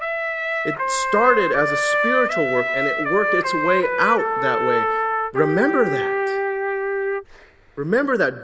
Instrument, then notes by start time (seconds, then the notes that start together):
trumpet
0.00 E5
0.78 C5
1.53 D5
2.29 E5
3.04 D5
3.43 C5
3.82 B4
4.17 A4
5.35 G4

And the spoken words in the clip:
It started as a spiritual work and it worked its way out that way. Remember that. Remember that.